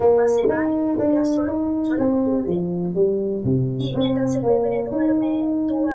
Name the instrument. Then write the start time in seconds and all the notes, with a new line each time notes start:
tuba
0.00 A#3
0.49 D#4
0.98 D4
1.47 D#4
1.98 C4
2.47 F3
2.94 G3
3.44 C3
3.94 C4
4.42 A#3
4.91 D#4